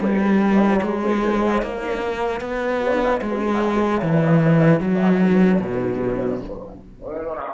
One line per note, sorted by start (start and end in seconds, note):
0.00 0.80 G3
0.82 1.62 G#3
1.62 2.40 A#3
2.40 3.20 B3
3.21 4.01 G#3
4.02 4.80 E3
4.80 5.60 F#3
5.60 6.40 B2